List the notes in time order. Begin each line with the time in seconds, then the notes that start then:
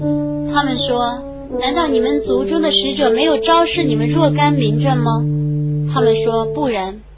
0.00 D4
0.75 C#4
1.51 B3
1.87 A3
2.25 G3
3.00 A3
3.74 D3
5.95 A3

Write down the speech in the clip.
他们说：“难道你们族中的使者没有昭示你们若干名证吗？”他们说：“不然。”